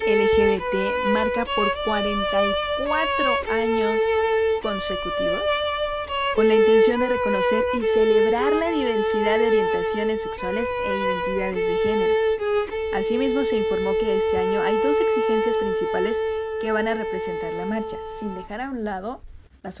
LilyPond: \new Staff \with { instrumentName = "violin" } { \time 4/4 \tempo 4 = 104 a'4 b'4. cis''8 d''4~ | d''4 cis''4 a'2 | d''2~ d''8 cis''8 a'4 | b'4. a'4 gis'8 a'4~ |
a'2 b'2 | a'4. gis'8 a'2~ | a'1~ | a'1 | }